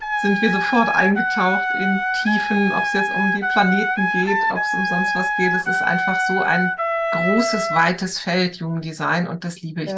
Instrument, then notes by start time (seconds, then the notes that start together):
trumpet
0.00 G#5
1.14 F#5
2.24 G#5
3.41 F#5
3.96 G#5
4.26 A5
4.55 G#5
5.64 F#5
6.77 E5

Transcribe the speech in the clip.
sind wir sofort eingetaucht in Tiefen, ob es jetzt um die Planeten geht, ob es um sonst was geht. Es ist einfach so ein großes, weites Feld, Jugenddesign, und das liebe ich ja.